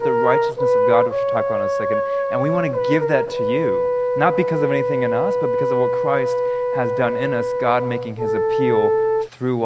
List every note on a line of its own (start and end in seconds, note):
0.00 0.55 A#4
0.57 1.10 B4
1.10 2.73 C#5
2.73 3.00 B4
3.00 3.27 A#4
3.28 8.17 B4
8.17 9.26 A4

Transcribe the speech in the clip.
the righteousness of God, which we'll talk about in a second, and we want to give that to you. Not because of anything in us, but because of what Christ has done in us, God making his appeal through